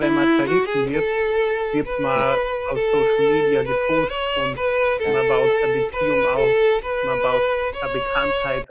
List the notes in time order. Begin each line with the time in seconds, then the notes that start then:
0.01 E4
0.46 F#4
0.65 G#4
0.92 A4
1.85 B4
2.74 A4
3.65 B4
4.09 C#5
4.56 B4
4.99 A4
5.93 B4
6.36 A4
6.81 B4
7.73 C#5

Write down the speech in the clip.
wenn man zerrissen wird, wird man ja. auf Social Media gepusht und ja. man baut eine Beziehung auf, man baut Bekanntheit,